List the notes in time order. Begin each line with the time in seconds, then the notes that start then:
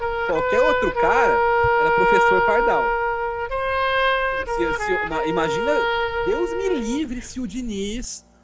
0.00 A#4
0.34 B4
0.95 A#4
3.50 C5
4.46 A#4
4.78 G#4
5.10 A#4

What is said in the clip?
Qualquer outro cara era professor Pardal. Se, se, uma, imagina, Deus me livre se o Diniz